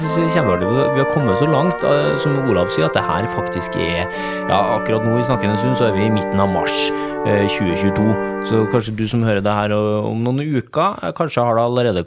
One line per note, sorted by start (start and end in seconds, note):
0.00 0.59 A3
0.00 0.60 C4
0.00 0.60 C5
0.00 0.60 D#5
0.60 1.78 A#3
0.60 1.19 D4
0.60 1.78 D5
0.60 1.19 D5
1.19 1.79 F4
1.19 2.95 A#4
1.79 2.97 E3
1.79 2.96 G4
1.79 4.11 C5
2.96 4.15 F3
2.96 3.54 F4
2.96 5.91 A4
3.54 4.13 E4
4.11 5.30 F#3
4.11 8.85 D4
4.11 5.28 D5
5.30 6.48 G3
5.30 6.52 A#4
5.91 7.08 G4
6.48 7.65 D3
6.48 7.67 A4
7.08 7.67 F#4
7.66 8.84 G3
7.66 8.86 G4
7.66 8.85 A#4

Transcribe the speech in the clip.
Vi har kommet så langt, som Olav sier, at det her faktisk er Ja, akkurat nå i snakkende stund så er vi i midten av mars eh, 2022. Så kanskje du som hører det her om noen uker, eh, kanskje har det allerede